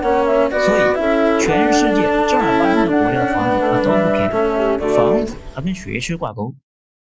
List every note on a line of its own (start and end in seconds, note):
0.00 0.50 A#3
0.00 0.51 C#4
0.00 0.48 C#5
0.00 0.24 F#5
0.25 0.49 E5
0.50 0.98 B3
0.50 0.95 F#4
0.50 0.98 B4
0.50 0.95 D5
0.95 1.46 C#4
0.95 1.43 E4
0.95 3.37 A4
0.95 1.43 E5
1.45 2.43 D4
1.45 2.39 D4
1.45 1.92 F#5
1.96 2.62 A5
2.39 2.87 C#4
2.39 2.87 E4
2.62 2.74 G5
2.75 2.87 A5
2.87 4.30 D4
2.87 3.11 D4
2.87 3.84 F#5
3.14 3.36 C#4
3.36 3.60 B3
3.36 4.31 B4
3.60 3.81 A3
3.81 4.29 G3
3.81 4.79 E5
4.31 4.78 A3
4.31 4.79 C#4
4.31 4.54 A4
4.57 4.80 G4
4.79 5.27 D3
4.79 5.27 A3
4.79 5.28 F#4
4.79 5.27 D5